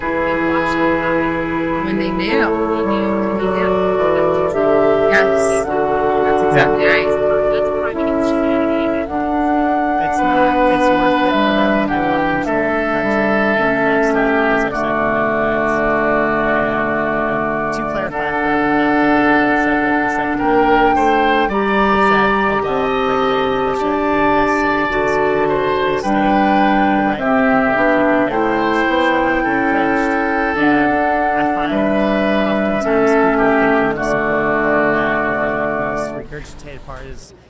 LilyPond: <<
  \new Staff \with { instrumentName = "flute" } { \time 4/4 \tempo 4 = 53 b'2 cis''4 d''4 | e''4 fis''4 d''4 e''4 | fis''2 e''8 fis''16 g''16 e''4~ | e''4 d''2. |
fis''2 g''4 ais''4 | a''2. g''4 | e''4 g''2 fis''4 | e''2 d''2 | }
  \new Staff \with { instrumentName = "oboe" } { \time 4/4 gis'2 a'2~ | a'1~ | a'4 b'4. g'8 a'4~ | a'8 g'8 fis'2. |
a'2 ais'8 c''8 d''4 | dis''4 d''4. c''8 b'4 | g'4 c''4 a'2 | b'4 a'8 g'8 fis'2 | }
  \new Staff \with { instrumentName = "clarinet" } { \time 4/4 e'2. fis'4 | g'4 fis'2 e'4 | d'1 | cis'4 a2. |
d'2. g'4~ | g'2 fis'4 d'4 | c'8 d'8 e'2 d'4~ | d'4 cis'4 a2 | }
  \new Staff \with { instrumentName = "bassoon" } { \time 4/4 e2 a8 g8 fis8 e8 | d8 cis8 d2 cis'4 | d'4 b4 g8 e8 a8 g8 | a4 d2. |
d'2 ais8 a8 g4 | c'4 d'4 d4 g4 | c'8 b8 a8 b8 cis'4 d'4 | g4 a4 d2 | }
>>